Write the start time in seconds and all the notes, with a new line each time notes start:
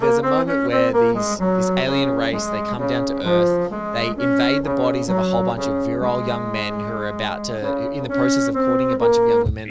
0.00 A#3
0.22 C4
0.46 C#4
0.71 C4
0.92 A#3
1.14 G#3
1.39 F#3
1.85 C#3
2.32 G#3
2.77 C#3
3.23 F3
3.69 G#3
4.16 C#4
4.63 C#3
5.07 F#3
5.55 C#3
6.00 G#3
7.60 C#3
8.08 C#4
8.53 C4
8.99 A#3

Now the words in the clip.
there's a moment where these this alien race they come down to Earth. They invade the bodies of a whole bunch of virile young men who are about to, in the process of courting a bunch of young women.